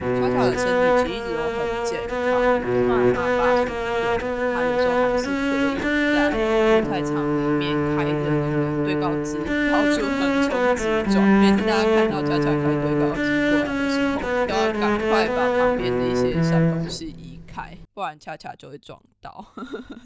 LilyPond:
\new Staff \with { instrumentName = "cello" } { \time 4/4 \tempo 4 = 114 b,4 b4 ais2 | b4 b,4 b4 ais4 | b2 cis'4 d'4 | a4 d2.~ |
d2 d'4 cis'4 | b8 a8 g4 a4 d4~ | d4 d'4 cis'4 b8 a8 | gis8 a8 b4 b,4 e4 | }